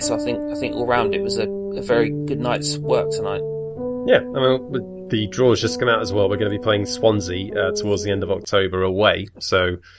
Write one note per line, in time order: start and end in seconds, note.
0.00 0.92 D4
0.94 1.87 G3
1.90 2.82 D3
2.82 3.76 A3
3.76 4.69 B3
4.69 5.61 F#3
5.61 7.48 B3
7.48 8.42 G#3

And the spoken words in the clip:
So I think I think all round it was a, a very good night's work tonight. Yeah, I mean, the draws just come out as well. We're going to be playing Swansea uh, towards the end of October away, so